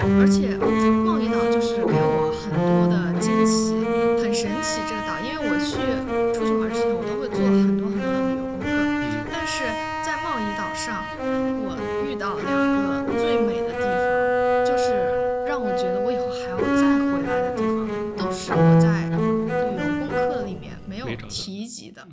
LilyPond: \new Staff \with { instrumentName = "double bass" } { \time 4/4 \tempo 4 = 94 g4 a4 ais4 dis4 | f4 a4 ais4 dis'4~ | dis'8 d'8 c'8 ais8 a8 ais8 gis8 g8~ | g8 c'4 d'4 dis'4.~ |
dis'4. c'4 gis4 cis'8~ | cis'8 ais4 b2~ b8~ | b2 cis'4 b8 a8 | gis8 fis8 e4 a8 b8 d'8 b8 | }